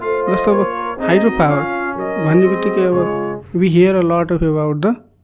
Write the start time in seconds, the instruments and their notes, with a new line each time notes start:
0.00 tuba A3, trombone F4, horn C5, trumpet F5
0.26 trumpet D#5
0.50 tuba A#3, trumpet C#5
0.74 horn A#4
0.98 tuba C4, trombone D#4, horn G#4, trumpet D#5
1.24 horn F#4
1.46 tuba C#4, trombone C#4, horn F4, trumpet F5
1.95 tuba F#3, horn A#4, trumpet D#5
2.42 tuba G#3, trombone C4, horn G#4
2.69 horn F#4
2.91 tuba C#3, trombone G#3, horn F4, trumpet C#5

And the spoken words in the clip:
जस्तो अब हाइड्रो पावर भन्ने बित्तिकै अब we hear a lot of about the